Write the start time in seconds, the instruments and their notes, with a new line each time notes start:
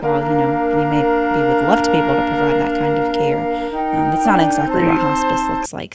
0.00 bassoon A#3, clarinet D4, oboe A#4, flute F5
3.70 bassoon D#4, clarinet D#4, flute G5
4.22 bassoon D4
4.65 bassoon C4, oboe C5, flute A5